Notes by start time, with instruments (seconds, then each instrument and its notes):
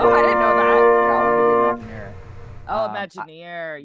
0.00 tuba A#3, trombone F4, horn A#4, trumpet D5